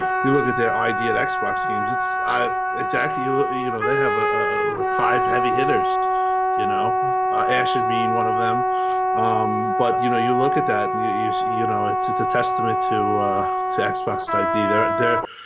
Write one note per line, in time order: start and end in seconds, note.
0.00 3.81 F#4
3.81 4.76 G#4
4.77 14.27 F#4
14.27 15.23 E4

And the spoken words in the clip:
You look at their ID at Xbox games. It's I. It's actually you. You know they have a, a five heavy hitters. You know, uh, Ashen being one of them. Um, but you know, you look at that, and you you, you know, it's it's a testament to uh, to Xbox and ID. They're they're